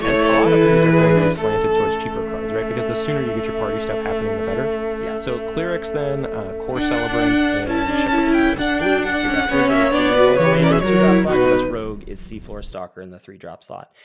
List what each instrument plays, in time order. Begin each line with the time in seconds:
0.00 cello A3, viola E4, violin C#5
0.22 violin A4
0.44 cello E3, violin B4
0.90 violin G#4
1.14 viola D4
1.34 cello A3, viola C#4, violin A4
2.25 violin E5
6.74 viola D4, cello D4, violin F#5
7.66 cello C#4, viola E4, violin A5
7.87 viola D4
8.12 viola E4
8.32 violin G5
8.57 viola D4, cello D4, violin F#5
8.80 violin G5
9.02 violin F#5
9.26 cello C#4
9.48 cello B3, viola C#4, violin C#5
9.68 cello A#3, violin E5
9.91 cello B3, viola D4, violin D5
10.13 viola F#4, violin B4
10.35 cello E3, viola G4, violin C#5
10.59 viola C#4, violin A#4 D5
10.70 violin G#4 E5
10.79 cello F#3, viola F#4, violin A#4 C#5
11.05 viola E4
11.26 cello B2, viola D#4, violin F#4 B4